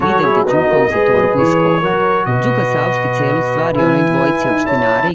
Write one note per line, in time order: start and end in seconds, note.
0.00 0.45 F#3
0.00 0.23 F#4
0.00 0.22 A4
0.00 0.43 C#5
0.22 0.46 E4
0.22 0.43 G#4
0.43 0.67 B3
0.43 0.90 D#4
0.43 0.88 F#4
0.43 1.37 D#5
0.68 0.91 A#3
0.90 1.14 G#3
0.90 1.81 G#4
0.90 1.80 B4
1.14 1.37 F#3
1.37 1.82 E3
1.37 2.25 C#5
1.80 2.26 F#3
1.80 3.74 F#4
1.80 2.25 A#4
2.25 3.73 B2
2.25 4.66 B4
2.25 3.73 D#5
3.74 4.20 E3
3.74 5.10 E4
3.74 4.65 G#5
4.20 4.42 E4
4.42 4.65 D#4
4.65 5.11 C#4
4.65 5.11 C#5
4.65 5.11 A5